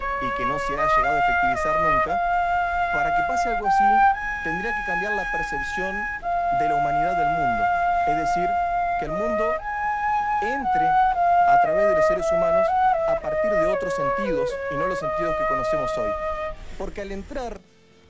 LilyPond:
\new Staff \with { instrumentName = "flute" } { \time 4/4 \tempo 4 = 116 cis''4. dis''8 f''4 dis''4 | f''2. g''4 | gis''1 | f''1~ |
f''4. dis''4 gis''4.~ | gis''8 fis''4 f''4 dis''4 e''8~ | e''8 fis''8 e''8 dis''4 cis''4 b'8 | cis''4 dis''2. | }